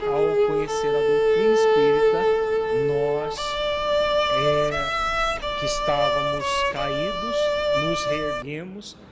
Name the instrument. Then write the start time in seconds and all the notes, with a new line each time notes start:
violin
0.00 G#4
0.66 A4
3.36 D5
4.71 E5
5.41 D5
6.40 C#5
6.75 D5